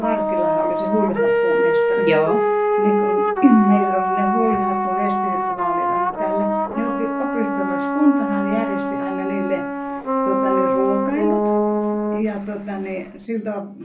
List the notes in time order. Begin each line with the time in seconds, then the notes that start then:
0.00 D#4
1.15 A#4
2.26 G#4
3.35 F#4
5.57 F4
6.14 D#4
6.72 C#4
10.04 C4
11.13 G#3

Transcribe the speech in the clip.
Varkilahan oli se huuliharppuun mestari. Joo. Niin kun meillä oli ne huuliharppuvestivaalit aina täällä, niin opi, opistolaiskuntahan järjesti aina niille tota, niin, ruokailut. Ja tota, niin, siltä